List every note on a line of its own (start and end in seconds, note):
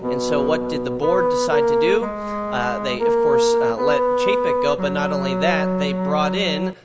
0.00 1.00 B2
1.00 1.49 B3
1.49 1.99 A#3
2.00 2.98 G#3
2.98 3.73 A#3
3.76 4.76 B3
4.77 6.73 F#3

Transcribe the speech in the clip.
And so, what did the board decide to do? Uh, they, of course, uh, let Chapek go, but not only that, they brought in